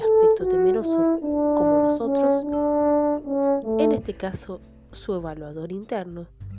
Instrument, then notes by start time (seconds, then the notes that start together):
horn
0.00 A4
0.39 F#4
0.80 E4
1.21 D4
2.01 C#4
2.41 D4
3.24 C#4
3.62 A3